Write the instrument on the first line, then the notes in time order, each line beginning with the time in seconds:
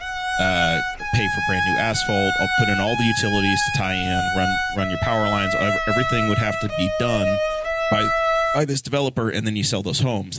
violin
0.00 F#5
0.99 G#5
1.93 F#5
2.86 G#5
3.83 F#5
4.77 E5
6.69 D#5
7.64 E5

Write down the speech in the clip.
uh, pay for brand new asphalt. I'll put in all the utilities to tie in, run run your power lines. Everything would have to be done by by this developer, and then you sell those homes.